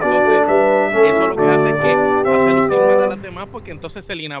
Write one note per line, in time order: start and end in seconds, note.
0.00 0.24 B3
0.00 0.91 D4
0.00 0.46 F#4
0.00 0.44 D5
0.24 0.47 A3
0.46 0.92 G3
0.46 0.91 B4
0.46 1.36 E5
0.91 1.37 A3
0.91 1.33 C#4
0.91 1.11 A4
1.11 1.33 E4
1.33 1.81 D3
1.33 1.78 A3
1.33 1.78 F#4
1.33 2.24 D5
1.80 2.25 B3
1.80 2.24 D4
1.80 3.13 G4
2.24 2.68 C4
2.24 2.69 C4
2.24 2.68 E5
2.68 3.14 G3
2.68 3.13 B3
2.68 3.13 D5